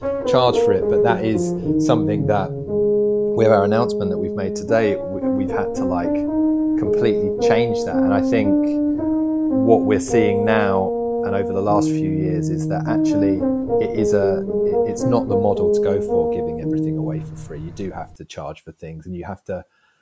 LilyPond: \new Staff \with { instrumentName = "tuba" } { \time 4/4 \tempo 4 = 112 cis'8 b8 ais8 gis8 fis8 f8 dis4 | cis4 gis2.~ | gis8. cis'4 c'8 ais8 c'8 d'8 dis'16~ | dis'8. gis4 ais4 c'4 d'16~ |
d'8. dis'4 c'4 ais4~ ais16~ | ais4.~ ais16 dis2~ dis16 | dis'8 d'8 c'8 ais8 gis8 g8 gis8 ais8 | c'8 ais8 gis4 ais4 dis4 | }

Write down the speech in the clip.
charge for it. But that is something that, with our announcement that we've made today, we've had to like completely change that. And I think what we're seeing now and over the last few years is that actually it is a it's not the model to go for giving everything away for free. You do have to charge for things and you have to